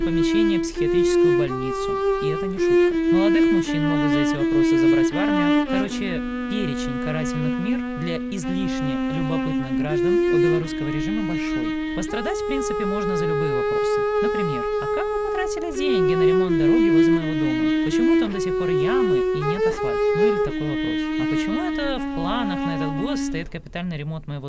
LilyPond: \new Staff \with { instrumentName = "viola" } { \time 4/4 \tempo 4 = 82 e'4 f'4 g'4. f'8 | e'4 d'4 e'4 d'8. c'16 | b2.~ b8 c'8~ | c'4. f'4 dis'4.~ |
dis'8 gis'2.~ gis'8~ | gis'4. fis'4 e'4 dis'8~ | dis'8 e'8 fis'4. gis'16 a'16 gis'4 | dis'2 cis'2 | }